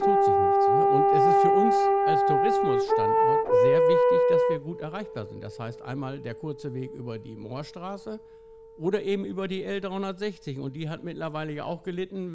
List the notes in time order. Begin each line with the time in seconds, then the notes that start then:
0.00 G4
2.88 A4
3.48 B4
4.61 A4